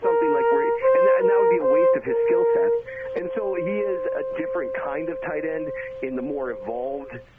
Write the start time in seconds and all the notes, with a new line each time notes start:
0.02 A#4
0.81 C5
1.20 A#4
1.60 C5
2.06 A#4
2.84 C5